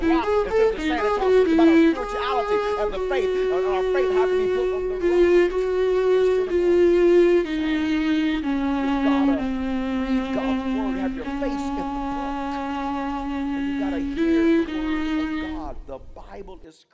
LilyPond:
\new Staff \with { instrumentName = "viola" } { \time 4/4 \tempo 4 = 123 e'8 gis'8 a'8 dis'8 gis'8 fis'8 e'4 | gis'2 fis'2~ | fis'2~ fis'16 f'4 fis'8.~ | fis'4~ fis'16 f'2 dis'8.~ |
dis'4~ dis'16 cis'2 c'8.~ | c'2. cis'4~ | cis'1~ | cis'4 e'4 dis'2 | }